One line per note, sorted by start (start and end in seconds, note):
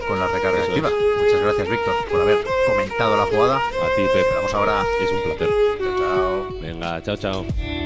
0.00 0.83 A#4
0.84 1.65 G#4
1.65 2.06 A#4
2.08 2.45 G#4
2.45 2.86 C5
2.89 3.30 A#4
3.30 3.51 G#4
3.52 3.72 A#4
3.72 4.54 C5
4.54 5.37 A#4
5.38 5.79 G#4
5.79 6.62 F#4